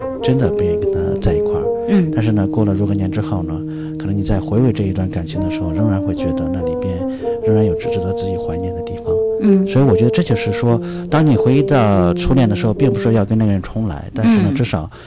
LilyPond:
\new Staff \with { instrumentName = "tuba" } { \time 4/4 \tempo 4 = 146 c'8 ais8 gis4 g4 gis4 | ais4 dis2.~ | dis1~ | dis4 dis'4 d'4 c'4 |
b4 c'8 ais8 a4 ais4~ | ais2 a4 g4 | a4 ais4 f4 ais8 a8 | g4 f2 g4 | }